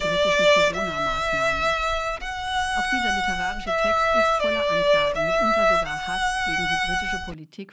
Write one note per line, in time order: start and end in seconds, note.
0.00 0.72 D5
0.73 2.20 E5
2.20 3.66 F#5
3.66 4.39 E5
4.39 5.12 D5
5.15 5.85 E5
5.85 7.31 F#5